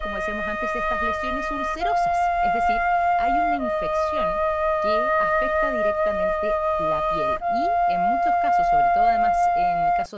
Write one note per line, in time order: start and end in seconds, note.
0.00 1.78 D#5
1.79 3.58 F5
3.58 7.38 D#5
7.40 10.06 F5